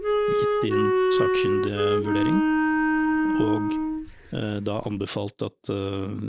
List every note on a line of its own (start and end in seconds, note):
0.00 0.67 G#4
0.67 1.68 F#4
1.74 2.02 G#4
2.02 4.04 D#4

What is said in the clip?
gitt din sakkyndige vurdering, og eh, da anbefalt at eh,